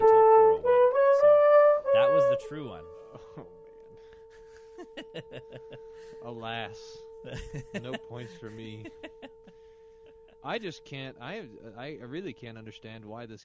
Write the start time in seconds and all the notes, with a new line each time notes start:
0.00 A4
0.63 B4
0.91 C#5
1.20 D5
1.84 C#5
2.41 A4